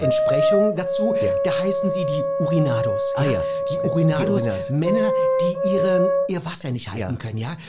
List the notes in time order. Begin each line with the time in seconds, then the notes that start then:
0.00 D#5
0.75 C#5
4.82 C5
5.54 C#5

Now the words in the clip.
Entsprechung dazu, Ja. da heißen sie die Urinados. Ah, ja. Die Die Urinados, Urinados. Männer, die ihren, ihr Wasser nicht halten können, ja.